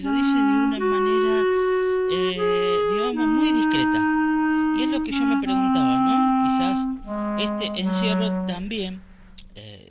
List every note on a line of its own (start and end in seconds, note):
0.00 0.77 C#4
0.77 2.32 F#4
2.35 3.13 G#4
3.13 5.07 D#4
5.07 5.42 C#4
5.42 6.98 C4
7.03 7.79 G#3
7.79 8.56 F#3